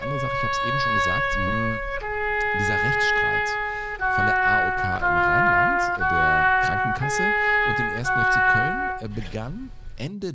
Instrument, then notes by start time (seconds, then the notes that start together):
oboe
0.00 C#5
2.00 G#4
3.99 F#4
5.00 F4
5.99 F#4
7.00 G#4
8.04 F#4